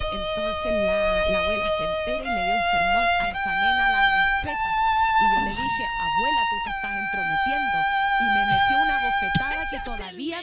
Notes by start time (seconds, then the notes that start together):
0.00 D#5
2.24 F5
3.33 G5
4.46 A5
5.56 A#5
6.66 G5